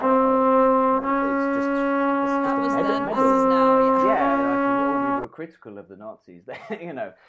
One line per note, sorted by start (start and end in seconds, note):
0.00 1.01 C4
1.01 3.12 C#4
3.14 4.17 C4
4.17 5.22 C#4